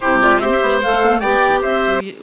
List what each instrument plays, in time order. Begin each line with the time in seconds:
0.00 bassoon C3, clarinet E4, oboe G4, flute C5
0.21 clarinet F4, flute D5
0.39 bassoon C4, clarinet G4, oboe C5, flute E5
0.61 bassoon B3
0.82 bassoon A3, clarinet A4, flute F5
1.19 bassoon B3, clarinet G4, oboe D5, flute G5
1.61 bassoon C4, oboe C5, flute E5